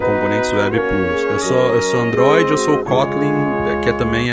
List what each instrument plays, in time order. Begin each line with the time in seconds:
0.00 tuba B3, trombone D#4, horn F#4, trumpet B4
0.71 tuba A#3, trombone C#4, trumpet C#5
1.09 horn G#4
1.41 tuba F#3, horn A#4, trumpet D#5
2.11 tuba G#3, trombone C4, horn G#4
2.50 horn F#4
2.85 tuba C#3, trombone G#3, horn F4, trumpet C#5
3.58 tuba C#2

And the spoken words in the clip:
componentes web puros. Eu sou, eu sou Android, eu sou Kotlin, que é, também